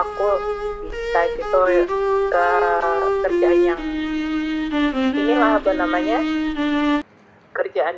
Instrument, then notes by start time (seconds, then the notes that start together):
viola
0.01 G#4
0.92 A#4
1.40 G#4
1.66 F4
1.87 G4
2.32 G#4
2.81 G4
3.28 F4
3.77 D#4
4.71 D4
4.92 C4
5.12 D4
5.66 D#4
6.55 D4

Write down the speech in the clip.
aku bisa gitu ke kerjaan yang inilah apa namanya kerjaan